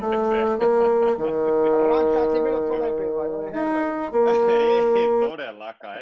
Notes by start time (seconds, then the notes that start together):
0.00 A3
0.58 A#3
1.17 D#3
3.53 D#4
4.12 A#3